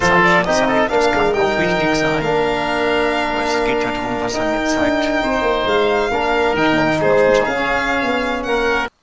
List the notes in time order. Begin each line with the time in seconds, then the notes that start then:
0.00 F3 F4 A4 C5
0.23 D5
0.45 C4 D#4 G4 D#5
0.67 A4
0.88 A#3 D4 A#4 F5
1.13 G#3
1.33 G3 D#4 G5
1.57 F3
1.77 D#3
2.20 A#3 D4 F5
4.32 D#4 G5
4.78 D4
5.22 C4 C5
5.41 A#3
5.65 G#3 F5
6.11 A#3 D4 A#4
6.53 D#3 D#4 G5
6.99 G#3 G#4 C5
7.45 C#4 F5
7.54 C#4
8.02 B3
8.43 A#3 A#4 F#5